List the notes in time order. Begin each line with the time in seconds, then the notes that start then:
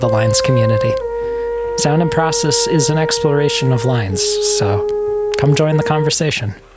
0.00 C5
1.00 A#4
4.09 G#4
5.61 A#4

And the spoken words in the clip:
the Lines community. Sound and Process is an exploration of lines, so come join the conversation